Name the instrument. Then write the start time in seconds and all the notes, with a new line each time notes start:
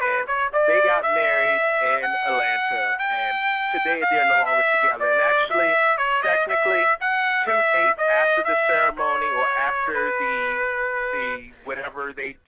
trumpet
0.00 B4
0.27 C#5
0.53 D5
1.02 E5
2.01 F#5
2.98 G5
4.00 F5
4.45 E5
4.99 D5
5.49 E5
5.97 C#5
6.22 D#5
6.48 E5
7.00 F#5
7.46 E5
7.97 D#5
8.44 E5
8.97 C#5
9.94 B4